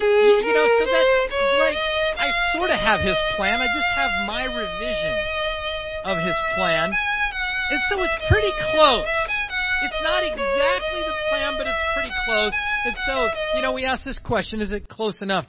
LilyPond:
\new Staff \with { instrumentName = "violin" } { \time 4/4 \tempo 4 = 139 gis'4 ais'4 c''4 cis''4 | dis''4 f''4 dis''2 | f''2 dis''2~ | dis''2 e''2 |
gis''4 fis''4. e''8 dis''4~ | dis''4 e''8 gis''8 fis''4 dis''4 | cis''4 dis''2 e''4 | fis''4 gis''4 fis''8 e''8 dis''4 | }